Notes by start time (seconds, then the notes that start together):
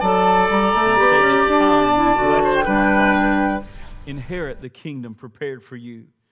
0.00 F#3 A4 D5 A5
0.49 G3 A#5
0.74 A3
0.95 B3 G4
1.19 C#4
1.47 D4 A5
1.95 E4
2.14 D3 F#4
2.44 C5
2.54 G5
2.64 G3 D4 B4